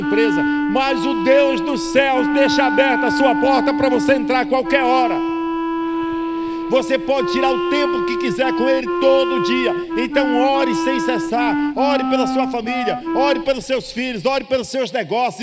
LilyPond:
\new Staff \with { instrumentName = "clarinet" } { \time 4/4 \tempo 4 = 143 d'2 e'2~ | e'4 d'2.~ | d'2. e'4~ | e'1~ |
e'4 f'2. | e'4 f'2~ f'8 e'8 | d'4 e'2 d'4 | c'2 b4 e'4 | }